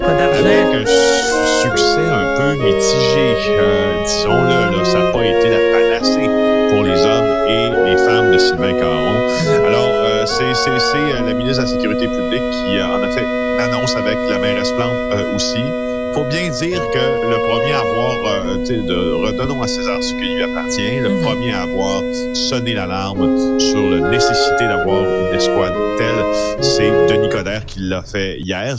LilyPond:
<<
  \new Staff \with { instrumentName = "clarinet" } { \time 4/4 \tempo 4 = 70 cis''4 fis''4 f''4 dis''4~ | dis''4 f''8 dis''8 cis''4 dis''4 | e''4 fis''4 dis''4 e''4 | fis''4 dis''2.~ |
dis''2.~ dis''8 cis''8~ | cis''4. dis''2~ dis''8~ | dis''1 | f''4 dis''2 cis''4 | }
  \new Staff \with { instrumentName = "viola" } { \time 4/4 gis'4 ais'8 c''8 cis''2~ | cis''4 c''4 ais'4 gis'4~ | gis'4 fis'4 b'2 | cis''4 b'2.~ |
b'2.~ b'8 cis''8~ | cis''4. b'2~ b'8~ | b'2. gis'4~ | gis'4 ais'4 c''4 gis'4 | }
  \new Staff \with { instrumentName = "horn" } { \time 4/4 f'8 dis'8 cis'8 dis'8 f'8 cis'8 ais'4 | gis'4. fis'8 f'4 dis'4 | cis'2 fis'4 gis'4 | fis'1~ |
fis'1~ | fis'1~ | fis'1 | f'8 gis'8 fis'8 f'8 dis'4 f'4 | }
  \new Staff \with { instrumentName = "tuba" } { \time 4/4 cis'8 c'8 ais4 gis4 g4 | gis4 f4 ais4 c'4 | cis'4 ais4 b4 gis4 | ais4 b2.~ |
b2.~ b8 ais8~ | ais4. b2~ b8~ | b2. c'4 | cis'4 fis4 gis4 cis4 | }
>>